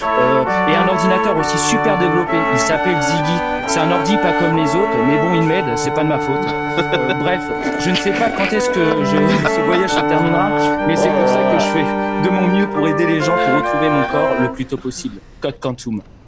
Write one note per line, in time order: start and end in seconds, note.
0.00 0.47 A3
0.00 0.45 E4
0.00 3.19 A4
0.00 0.44 C#5
0.45 0.69 F#3
0.45 0.90 F#4
0.45 0.90 D5
0.69 0.90 G3
0.90 1.36 A3
0.90 1.36 E4
0.90 1.36 C#5
1.37 2.27 D3
1.37 2.26 F#4
1.37 2.27 D5
2.26 2.72 A3
2.26 2.70 C#4
2.26 2.71 E5
2.70 3.61 D4
2.70 2.96 D4
2.70 3.17 F#5
2.96 3.19 C#4
3.17 3.63 B3
3.17 3.63 B4
3.17 4.08 G5
3.63 4.09 C#4
3.63 4.05 E4
3.63 8.52 A4
4.05 4.51 D4
4.05 4.54 D4
4.05 4.54 F#5
4.54 5.45 A3
4.54 5.46 C#4
4.54 5.45 E5
5.45 7.61 D3
5.45 9.44 D4
5.45 8.98 F#5
7.61 8.30 D4
8.30 8.53 C#4
8.53 8.74 B3
8.53 9.41 B4
8.74 8.97 A3
8.97 9.41 G3
8.97 9.87 E5
9.41 9.87 A3
9.41 9.87 C#4
9.41 10.77 A4
9.87 10.79 D3
9.87 12.71 D4
9.87 10.77 F#5
10.77 13.17 G3
10.77 13.17 A#4
10.77 12.70 G5
12.74 13.19 G4
12.74 13.19 D5
13.18 13.64 A3
13.18 14.09 F4
13.18 13.62 C5
13.18 13.62 F5
13.62 14.09 A#3
13.62 14.08 D5
13.62 14.53 G5
14.09 14.54 C4
14.09 14.55 E4
14.09 14.34 C5
14.34 14.56 A#4